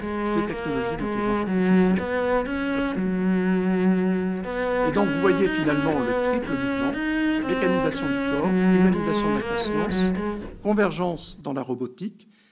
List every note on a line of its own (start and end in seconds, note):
0.00 0.49 G#3
0.49 0.98 A#3
1.00 1.47 G#3
1.47 1.96 F#3
1.99 2.46 B3
2.46 2.95 C#4
2.95 4.44 F#3
4.44 4.93 B3
4.94 5.44 C#4
5.44 5.67 D#4
5.67 5.92 C#4
5.92 6.41 B3
6.46 6.93 C#4
6.93 7.42 D#4
7.42 7.92 C4
7.93 8.43 C#4
8.43 8.92 F#3
8.92 9.40 G#3
9.40 9.64 A#3
9.64 9.89 G#3
9.90 10.15 F#3
10.16 10.41 G#3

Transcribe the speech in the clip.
ces technologies d'intelligence artificielle. Absolument. Et donc vous voyez finalement le triple mouvement, mécanisation du corps, humanisation de la conscience, convergence dans la robotique,